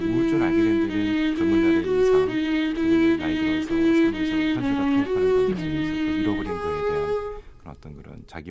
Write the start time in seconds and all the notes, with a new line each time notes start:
0.00 E4
0.89 D#4
1.37 E4
1.84 F#4
2.27 D#4
2.76 E4
3.18 D#4
3.69 E4
4.12 D#4
4.59 C#4
5.05 F#4
5.57 D#4
6.45 G#4